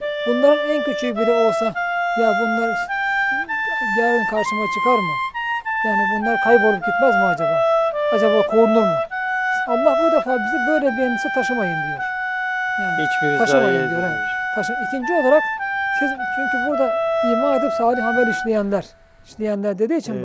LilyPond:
\new Staff \with { instrumentName = "clarinet" } { \time 4/4 \tempo 4 = 104 d''2 e''4 f''4~ | f''4 g''4 a''4. ais''16 c'''16~ | c'''4~ c'''16 ais''8 a''4 g''4 f''16~ | f''8. e''4 d''4 e''4 fis''16~ |
fis''8. e''4 fis''4 g''4~ g''16~ | g''8. fis''2.~ fis''16~ | fis''2 a''4 g''4 | fis''4 e''2 fis''4 | }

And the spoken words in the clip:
Bunların en küçüğü bile olsa ya bunlar yarın karşıma çıkar mı? Yani bunlar kaybolup gitmez mi acaba? Acaba korunur mu? İşte Allah bu defa bize böyle bir endişe taşımayın diyor. Yani Hiçbiri taşımayın diyor. he. Taşı. İkinci olarak siz çünkü burada iman edip salih amel işleyenler, işleyenler dediği için Evet.